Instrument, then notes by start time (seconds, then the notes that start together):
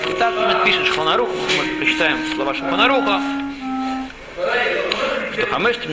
clarinet
0.00 F#4
1.56 D#4
2.56 C#4
3.57 C4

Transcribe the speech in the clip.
Итак, мы пишем Шхонарух, мы прочитаем слова Шхонаруха, что хамеш